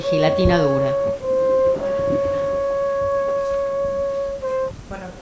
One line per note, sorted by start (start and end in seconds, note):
0.00 1.18 C#5
1.20 1.78 C5
1.78 4.41 C#5
4.41 4.71 C5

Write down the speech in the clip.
gelatina dura. Bueno,